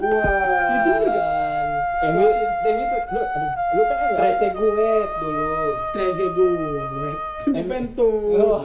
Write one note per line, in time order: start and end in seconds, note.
0.00 1.01 G5
1.05 3.06 F5
3.06 3.55 F#5
3.55 4.53 F5
4.53 7.56 D#5